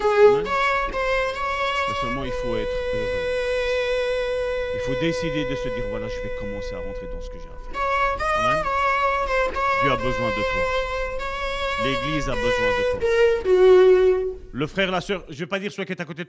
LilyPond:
\new Staff \with { instrumentName = "viola" } { \time 4/4 \tempo 4 = 134 gis'4 cis''4 c''4 cis''4~ | cis''4 b'2.~ | b'1~ | b'1~ |
b'4~ b'16 cis''4 dis''4 cis''8.~ | cis''8. c''8 cis''4 c''4.~ c''16~ | c''4 cis''2~ cis''8 b'8~ | b'4 ais'4 fis'2 | }